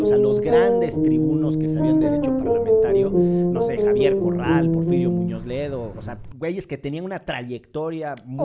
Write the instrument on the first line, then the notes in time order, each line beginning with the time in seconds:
tuba
0.00 G#3
0.48 A#3
0.92 D#3
1.79 D#4
2.03 D4
2.21 C4
2.45 A#3
2.65 A3
2.87 G3
3.12 F3
3.55 A#3
3.75 G#3
3.98 G3
4.20 F3
4.44 E3
4.86 F3